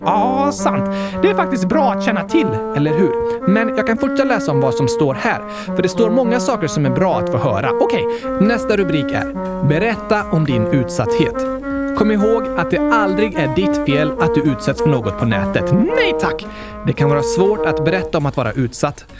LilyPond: \new Staff \with { instrumentName = "bassoon" } { \time 4/4 \tempo 4 = 106 g,4 g4 fis4 g4 | a4 ais4 c'4 cis'4 | ais4 gis4 fis8 f8 fis8 gis8 | fis8 f4 ais4 c'4 cis'8~ |
cis'8 fis4 gis4 f4 ais8 | c'8 cis'4 c'4 d'4 dis'8 | d'8 c'8 ais8 gis8 ais8 gis8 g8 f8 | dis4 gis4 ais4 dis4 | }